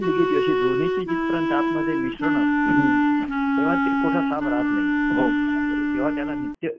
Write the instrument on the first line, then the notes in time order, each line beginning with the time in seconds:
clarinet
0.00 F#4
1.05 E4
2.19 D4
3.27 C#4
4.37 D4